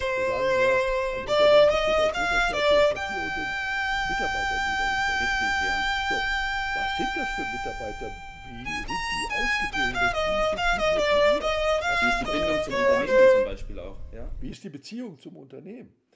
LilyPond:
\new Staff \with { instrumentName = "violin" } { \time 4/4 \tempo 4 = 142 c''2. d''4 | dis''4 f''4 d''4 g''4~ | g''1~ | g''1~ |
g''1~ | g''8 gis''8 ais''4 gis''4 g''8 f''8 | dis''4 f''8 dis''8 d''4 dis''4 | f''4 dis''4 cis''4 c''4 | }